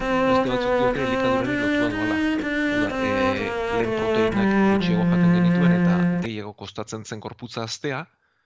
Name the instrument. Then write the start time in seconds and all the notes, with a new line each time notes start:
cello
0.00 C4
0.47 B3
0.97 C4
1.45 D4
1.90 D#4
2.42 D4
2.90 C4
3.36 A#3
3.84 A3
4.33 G3
4.79 F3